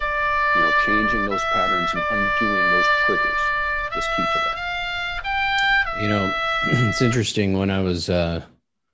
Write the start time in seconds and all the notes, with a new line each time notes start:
0.00 D5
1.30 E5
1.95 D5
3.90 E5
4.55 F5
5.24 G5
5.85 E5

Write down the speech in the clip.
You know, changing those patterns and undoing those triggers is key to that. You know, it's interesting when I was uh,